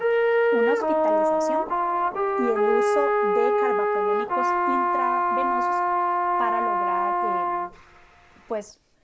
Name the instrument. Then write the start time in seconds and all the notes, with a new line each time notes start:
trombone
0.00 A#4
0.80 D#4
1.69 F4
2.15 G4
2.55 G#4
4.29 F4